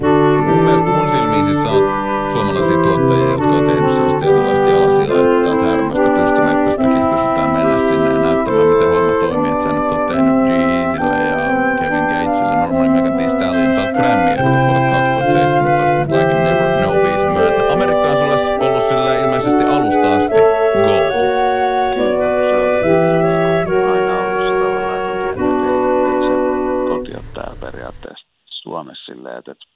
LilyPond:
<<
  \new Staff \with { instrumentName = "flute" } { \time 4/4 \tempo 4 = 71 a'2 b'4 c''8 b'16 c''16 | a'4 g'4 c''4 d''4 | e''2 c''4 d''4 | e''4 g''4. f''8 e''4~ |
e''8 f''8 g''4 f''4 e''4 | d''2 e''4 fis''4 | e''4 fis''4 d''4 e''4 | cis''2 b'2 | }
  \new Staff \with { instrumentName = "clarinet" } { \time 4/4 fis'8 g'8 a'4 g'2 | fis'4 g'4 f'8 e'8 d'4 | c'4 g'4 a'4 g'4~ | g'1 |
c''8 b'8 c''4. b'8 c''4 | b'8 c''8 d''4 a'4. b'8 | cis''2~ cis''16 b'4~ b'16 cis''8 | ais'2 fis'2 | }
  \new Staff \with { instrumentName = "saxophone" } { \time 4/4 d'2. e'4 | d'8 c'8 b4 c'4 g'4 | e'2. d'4 | c'4 d'8 c'8 d'4 c'8 b8 |
c'8 d'8 e'4 f'4 g'4~ | g'2. fis'8 gis'8 | a'8 g'8 fis'2 g'4 | fis'2 d'2 | }
  \new Staff \with { instrumentName = "tuba" } { \time 4/4 d8 e8 fis8 d8 g4 e8 c8 | d4 g4 a4 b4 | c'2 a4 b4 | c'4 b2 c'4~ |
c'4 c4 d4 e8 f8 | g8 a8 b4 cis'4 d'4 | a4 ais4 b4 e4 | fis2 b2 | }
>>